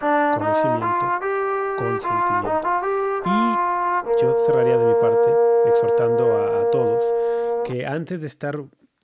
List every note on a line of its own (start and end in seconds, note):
0.01 0.40 D4
0.40 0.81 D#4
0.81 1.21 F4
1.21 2.02 G4
2.03 2.43 F4
2.45 2.64 D#4
2.64 2.82 F4
2.82 3.22 G4
3.23 4.04 F4
4.04 7.69 A#3